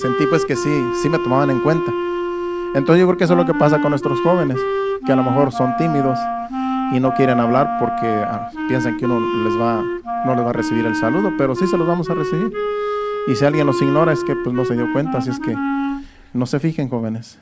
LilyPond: \new Staff \with { instrumentName = "clarinet" } { \time 4/4 \tempo 4 = 120 g'4 f'2.~ | f'2~ f'8 c'8 d'4 | f'4 g'4 c'4 ais4~ | ais4 c'4 ais2~ |
ais4 dis'4 f'2 | ais4 dis'2 f'4 | fis'4 gis'2 f'4~ | f'4 fis'8 dis'8 c'8 cis'16 dis'16 cis'4 | }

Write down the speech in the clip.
sentí pues que sí, sí me tomaban en cuenta. Entonces yo creo que eso es lo que pasa con nuestros jóvenes, que a lo mejor son tímidos y no quieren hablar porque ah, piensan que uno les va, no les va a recibir el saludo, pero sí se los vamos a recibir. Y si alguien los ignora es que pues no se dio cuenta, así es que no se fijen jóvenes,